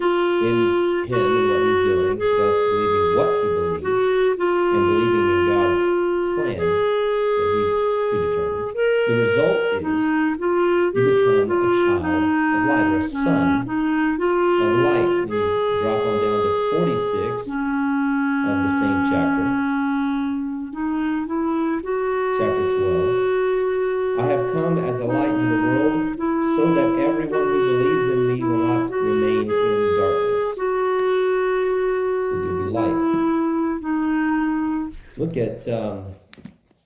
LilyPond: \new Staff \with { instrumentName = "clarinet" } { \time 4/4 \tempo 4 = 55 f'4 fis'4 gis'4. fis'8 | f'2 gis'2 | ais'4 dis'8 f'8 g'8 f'8 dis'4 | cis'8 dis'8 f'4 gis'2 |
cis'2. dis'8 e'8 | fis'2. dis'4 | e'4 fis'4 e'8 fis'8 gis'4 | fis'2 e'4 dis'4 | }